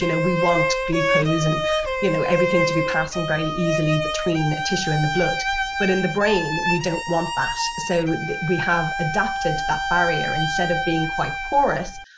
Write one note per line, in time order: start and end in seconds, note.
0.00 0.92 C5
0.92 1.23 C#5
1.25 1.85 D#5
1.85 3.08 C5
3.12 4.34 D#5
4.34 6.20 G5
6.20 6.80 A5
6.80 8.04 A#5
8.06 12.04 G5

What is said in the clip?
You know, we want glucose and you know everything to be passing very easily between a tissue and the blood. But in the brain, we don't want that. So th- we have adapted that barrier instead of being quite porous,